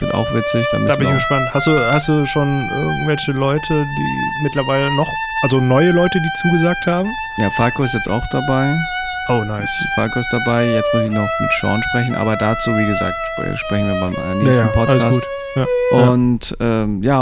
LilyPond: \new Staff \with { instrumentName = "violin" } { \time 4/4 \tempo 4 = 119 d''2 e''4 f''4 | g''2. a''4~ | a''4 ais''4 a''4 g''4~ | g''2 a''4. g''8 |
fis''2. g''4 | fis''4 d''4 e''4 fis''4 | e''2. dis''4 | cis''2. b'4 | }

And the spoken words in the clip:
wird auch witzig. Da, da bin ich gespannt. Hast du, hast du schon irgendwelche Leute, die mittlerweile noch, also neue Leute, die zugesagt haben? ja, Falco ist jetzt auch dabei. Oh, nice. Falco ist dabei. Jetzt muss ich noch mit Sean sprechen, aber dazu, wie gesagt, sp sprechen wir beim äh, nächsten ja, ja, Podcast. alles gut. Ja. ja. Und ähm, ja,